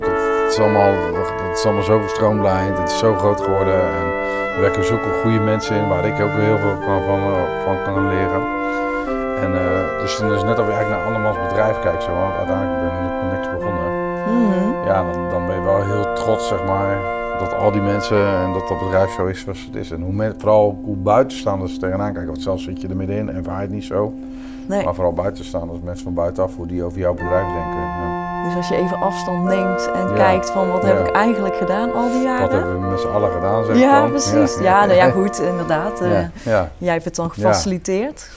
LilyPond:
<<
  \new Staff \with { instrumentName = "trumpet" } { \time 4/4 \tempo 4 = 53 a'8 b'8 cis''4 d''4 e''4~ | e''4 f''4 g''4 f''4 | e''4 f''4 g''2 | a''2 f''2 |
ais''4 g''2.~ | g''1 | a''2 f''2~ | f''4 d''2. | }
  \new Staff \with { instrumentName = "horn" } { \time 4/4 e'4 a'2 b'4 | a'2 ais'4 a'8 b'8 | c''2 d''4 c''4~ | c''2 d''2~ |
d''4 c''2.~ | c''1~ | c''2 d''4 c''4~ | c''4 ais'2. | }
  \new Staff \with { instrumentName = "trombone" } { \time 4/4 cis'8 d'8 e'4 d'2 | cis'4 d'4. e'8 f'4 | g'4 f'2 e'4 | f'1~ |
f'4 e'2.~ | e'1 | f'1~ | f'1 | }
  \new Staff \with { instrumentName = "tuba" } { \time 4/4 a2 fis4 g4 | a4 d4 g4 d'4 | c'8 ais8 a4 ais4 c'4 | f2 ais2~ |
ais4 c'2.~ | c'1 | f2 ais4 a4~ | a4 ais2. | }
>>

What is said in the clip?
Dat, is, allemaal, dat, dat is allemaal zo gestroomlijnd. Het is zo groot geworden. En er werken zulke goede mensen in, waar ik ook heel veel kan van, eh, van kan leren. En eh, dus dan is het net of je eigenlijk naar andermans bedrijf kijkt, zeg maar. Want uiteindelijk ben ik met niks begonnen. Mhm. Ja, dan, dan ben je wel heel trots, zeg maar, dat al die mensen en dat dat bedrijf zo is zoals het is. En hoe men, vooral hoe buitenstaanders er tegenaan kijken. Want zelf zit je er middenin en vaart niet zo. Nee, Maar vooral buitenstaanders, mensen van buitenaf, hoe die over jouw bedrijf denken. Ja. dus als je even afstand neemt en Ja. kijkt van wat heb ik eigenlijk gedaan al die jaren? Wat hebben we met z'n allen gedaan, zeg ja, dan. precies. Ja, nou ja, goed, inderdaad. eh, Jij hebt het dan gefaciliteerd.